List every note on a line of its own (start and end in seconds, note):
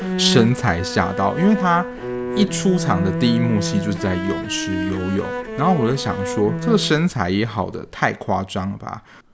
0.00 0.48 F#3
0.48 1.96 B3
1.99 2.47 B2
2.47 3.96 E3
3.97 4.44 E4
4.44 4.94 D#4
4.96 5.20 C#4
5.20 5.44 B3
5.45 5.94 A3
5.94 6.44 B3
6.45 6.95 E3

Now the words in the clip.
身材吓到，因为他。一出场的第一幕戏就是在泳池游泳，然后我就想说，这个身材也好的太夸张了吧？